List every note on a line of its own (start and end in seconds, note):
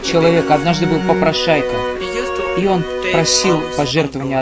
0.00 0.65 A#3
0.00 0.65 C#4
0.00 0.67 F#4
0.00 1.31 F#5
0.65 1.30 F#3
0.65 3.91 F#4
0.65 1.32 A#4
1.30 1.95 B3
1.30 1.97 B4
1.30 1.96 D#5
1.97 2.62 A#3
1.97 2.64 C#5
1.97 2.62 C#5
2.62 3.92 B3
2.62 3.92 B4
2.62 3.92 D#5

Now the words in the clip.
человек однажды был попрошайка, и он просил пожертвования